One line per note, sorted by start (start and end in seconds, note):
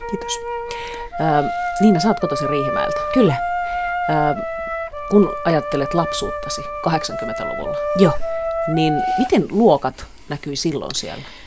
0.00 1.09 A#4
1.11 2.20 F5
2.20 3.27 D5
3.27 4.34 F5
4.34 4.89 E5
4.91 7.08 D5
7.08 7.63 E5
7.63 8.18 D5
8.20 8.73 E5
8.73 9.28 F#5